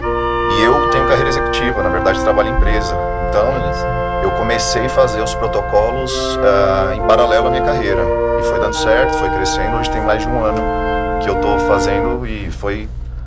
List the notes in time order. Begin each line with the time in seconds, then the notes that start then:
0.00 A#3 F4 D5 A#5
0.87 G5
1.73 C4 E4 C5
2.61 F3 A4 F5
6.07 C4 G4 E5
6.95 A3 F4 F5
7.83 A#3 A#4 D5
8.71 D#3 D#4 G5
9.59 D#4
10.44 A3 C5 F5
11.32 A#3 D4 A#4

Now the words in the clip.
E eu tenho carreira executiva, na verdade trabalho em empresa. Então, eu comecei a fazer os protocolos ah, em paralelo à minha carreira. E foi dando certo, foi crescendo. Hoje tem mais de um ano que eu estou fazendo e foi